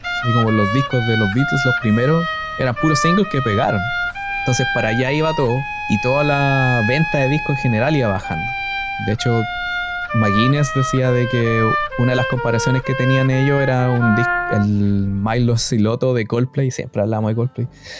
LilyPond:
\new Staff \with { instrumentName = "oboe" } { \time 4/4 \tempo 4 = 131 f''8 dis''8 cis''4 fis''4 f''4 | dis''2 d''4 dis''4 | f''4 g''2 ais''4 | gis''1~ |
gis''2 g''2 | f''2 d''4 dis''4 | c''4 d''4 c''4 ais'4 | c''4 gis'4 g'8 f'4. | }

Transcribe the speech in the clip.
así como los discos de los Beatles, los primeros, eran puros singles que pegaron. Entonces para allá iba todo, y toda la venta de discos en general iba bajando. De hecho, McGuinness decía de que una de las comparaciones que tenían ellos era un el Milo Siloto de Coldplay, siempre hablamos de Coldplay,